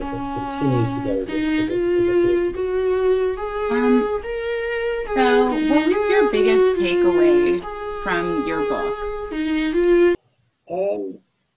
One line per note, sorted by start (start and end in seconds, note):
0.00 1.26 C#4
1.28 1.69 D#4
1.69 2.54 F4
2.54 3.36 F#4
3.36 4.21 G#4
4.23 5.06 A#4
5.06 5.48 G#4
5.50 5.92 D#4
5.92 6.33 G#4
6.33 6.75 F#4
6.75 7.59 F4
7.62 9.31 G#4
9.31 9.73 D#4
9.73 10.15 F4